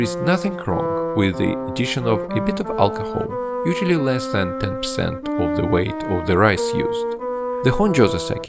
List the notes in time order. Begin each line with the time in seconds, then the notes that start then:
0.00 F3
0.66 E3
1.30 C3
1.99 F3
2.27 G3
2.63 A3
3.28 B3
3.93 C4
5.22 D4
5.85 D#4
6.55 A#3
7.17 B3
7.83 E3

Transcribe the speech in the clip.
is nothing wrong with the addition of a bit of alcohol, usually less than 10% of the weight of the rice used. The Honjozo sake